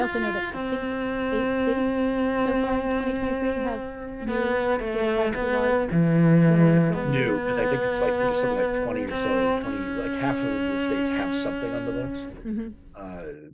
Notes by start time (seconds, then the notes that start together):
0.00 F4
0.53 C4
4.28 B3
4.79 A3
5.34 B3
5.91 E3
6.93 B3
9.10 C4
9.61 C#4